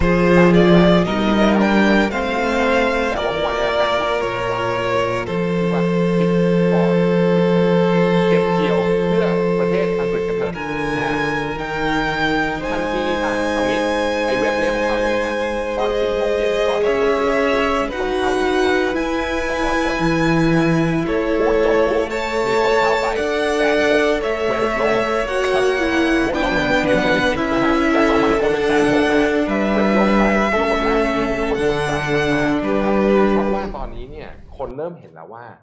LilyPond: <<
  \new Staff \with { instrumentName = "violin" } { \time 4/4 \tempo 4 = 57 c''8 d''8 dis''8 g''8 f''4 d''4 | cis''4 c''2.~ | c''2 gis''4 g''4 | gis''2. dis''4 |
e''4 fis''4 gis''2 | cis''4 a''4 fis''4 e''4 | fis''4 g''8 fis''8 e''4 fis''4 | e''2 fis''4 b'4 | }
  \new Staff \with { instrumentName = "violin" } { \time 4/4 gis'4 ais'4 c''4 ais'4~ | ais'4 a'2.~ | a'2 ais'2 | c''1 |
cis''4 b'2. | a'4 cis''4 d''4 cis''4~ | cis''4 b'4. a'4. | b'4 a'2 g'4 | }
  \new Staff \with { instrumentName = "viola" } { \time 4/4 f'4 dis'8 d'8 c'4 f'4~ | f'1~ | f'2. dis'4~ | dis'2. gis'4~ |
gis'4 fis'4 e'2~ | e'4 a'2. | fis'8 e'8 d'4 e'4 d'4~ | d'4 cis'4 d'2 | }
  \new Staff \with { instrumentName = "cello" } { \time 4/4 f4 g4 a4 ais4 | ais,4 f2.~ | f2 d4 dis4 | gis1 |
cis'4 dis'4 e'4 e4 | a2 d'4 a4 | ais4 b4 cis'4 d'4 | g4 a4 d4 g4 | }
>>